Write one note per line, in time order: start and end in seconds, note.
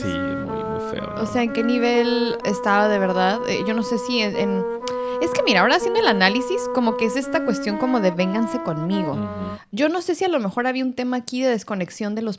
0.00 0.46 C#4
0.46 0.94 A3
0.96 1.44 G#3
1.44 1.91 C#4
1.91 2.39 A#3
2.39 4.31 B3
4.32 4.79 A#3
4.79 5.75 B3
5.78 6.22 A#3
6.22 7.18 B3
7.20 7.68 C#4
7.68 8.16 D#4
8.17 8.89 E4
8.89 9.13 D#4
9.13 9.58 G#3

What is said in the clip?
Sí, muy, muy feo, ¿no? O sea, ¿en qué nivel estaba de verdad? Eh, yo no sé si en es que mira, ahora haciendo el análisis, como que es esta cuestión como de vénganse conmigo. Yo no sé si a lo mejor había un tema aquí de desconexión de los